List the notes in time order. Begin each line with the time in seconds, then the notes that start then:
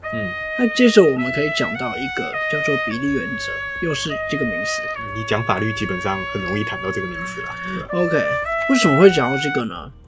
0.02 D#5
1.17 E5
1.75 F#5
2.33 D#5
2.90 C#5
4.09 D#5
4.95 C#5
7.88 D5
8.45 E5
9.03 F#5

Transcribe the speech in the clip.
嗯，那接着我们可以讲到一个叫做比例原则，又是这个名词。你讲法律基本上很容易谈到这个名词啦，对吧？OK，为什么会讲到这个呢？